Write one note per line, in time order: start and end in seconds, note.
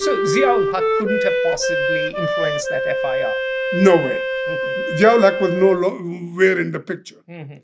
0.00 0.76 G4
0.76 1.03 A4
1.04 1.57 B4
1.59 2.11 C5
2.12 2.63 D5
2.63 5.78 C5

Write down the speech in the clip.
So Ziaul Haq couldn't have possibly influenced that FIR. No way. Ziaul Haq was nowhere in the picture.